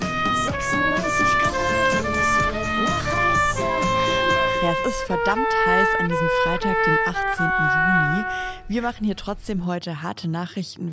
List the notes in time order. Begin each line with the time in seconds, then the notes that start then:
0.00 D#5
0.52 C#5
1.02 D5
1.52 C5
2.03 D5
2.52 D#5
3.04 D5
3.55 C5
5.08 A#4
5.34 A4
6.09 B4
6.60 A4
7.13 G4
7.36 F#4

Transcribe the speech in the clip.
36 Grad Ja, es ist verdammt heiß an diesem Freitag, dem 18. Juni. Wir machen hier trotzdem heute harte Nachrichten.